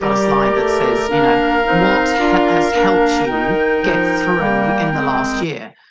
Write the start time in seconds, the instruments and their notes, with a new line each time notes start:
0.00 bassoon G3, clarinet G4, oboe A#4, flute D5
0.55 bassoon A3
1.07 bassoon A#3, clarinet D4, flute F5
1.64 bassoon C4, clarinet D#4
2.17 bassoon D4, clarinet F4
2.72 bassoon A#3, clarinet D4
3.25 bassoon D#3, clarinet D#4, flute G5
3.82 bassoon F3
4.37 bassoon G3, clarinet A#3
4.91 bassoon G#3, clarinet C4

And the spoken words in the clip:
got a slide that says, you know, what ha- has helped you get through in the last year?